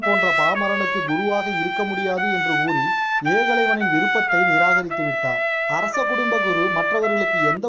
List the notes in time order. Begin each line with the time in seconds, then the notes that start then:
0.01 E5
0.54 C#5
1.08 G5
2.16 F#5
2.67 A5
3.24 G5
3.80 F#5
4.29 F5
4.89 E5
5.93 D5
7.02 E5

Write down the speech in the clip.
போன்ற பாமரனுக்கு குருவாக இருக்க முடியாது என்று கூறி ஏகலைவனின் விருப்பத்தை நிராகரித்து விட்டார். அரச குடும்ப குரு மற்றவர்களுக்கு எந்த